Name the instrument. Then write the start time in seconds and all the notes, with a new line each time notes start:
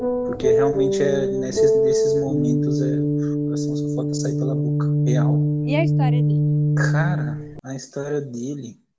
tuba
0.00 B3
0.42 A3
0.74 G3
1.54 A3
2.26 D3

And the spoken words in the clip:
Porque realmente é nesses, nesses momentos é, o coração só falta sair pela boca. Real. E a história dele? Cara, a história dele